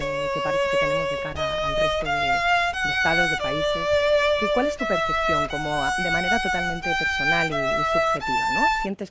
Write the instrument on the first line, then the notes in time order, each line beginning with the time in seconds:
violin
0.00 C#5
1.35 D#5
2.05 F5
2.73 F#5
3.39 D5
4.79 E5
5.49 F#5
6.82 G5
7.51 E5
8.20 A5